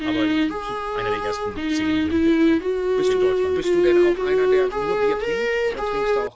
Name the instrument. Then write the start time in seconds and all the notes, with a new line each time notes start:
viola
0.00 D#4
0.49 G#4
1.56 D#4
2.11 E4
2.60 F#4
3.62 F4
4.16 F#4
4.71 G#4
5.21 A#4
5.77 G#4